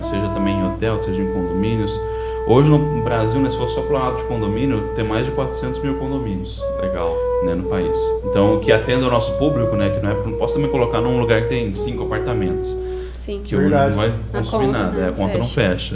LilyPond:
\new Staff \with { instrumentName = "horn" } { \time 4/4 \tempo 4 = 146 e'2 a'2~ | a'1~ | a'1~ | a'1 |
cis''4 b'4. a'4. | b'4 a'8 b'8 cis''2~ | cis''8 b'8 ais'2.~ | ais'8 gis'8 fis'2. | }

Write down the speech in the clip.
Seja também em hotel, seja em condomínios. Hoje no Brasil, né, se for só para lado de condomínio, tem mais de 400 mil condomínios Legal. né, no país. Então, que atenda o nosso público, né? Que não é, não posso também colocar num lugar que tem cinco apartamentos, Sim. que o Verdade. não vai A consumir conta nada, não é, a conta não fecha.